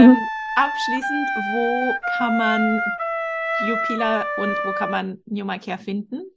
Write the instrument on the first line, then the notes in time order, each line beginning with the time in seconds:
trumpet
0.00 A5
1.01 G5
2.02 F5
2.98 E5
3.98 D5